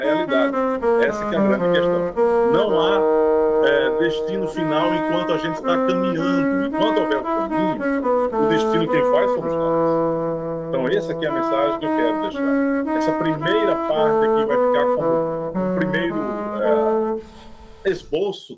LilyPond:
\new Staff \with { instrumentName = "bassoon" } { \time 4/4 \tempo 4 = 112 dis'8 cis'8 c'8 ais8 gis8 g8 f4 | ais4 dis2.~ | dis8 dis'2 c'4 cis'8~ | cis'8 dis'4 e'8 dis'8 cis'8 b8 a8~ |
a8 b4 e2~ e8~ | e4 e'4 dis'4 cis'4 | dis'4 e'4 a4 b4 | e4 fis4 gis4 a4 | }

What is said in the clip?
realidade. Essa que é a grande questão. Não há é, destino final enquanto a gente está caminhando. Enquanto houver o caminho, o destino quem faz somos nós. Então, essa aqui é a mensagem que eu quero deixar. Essa primeira parte aqui vai ficar como um primeiro é, esboço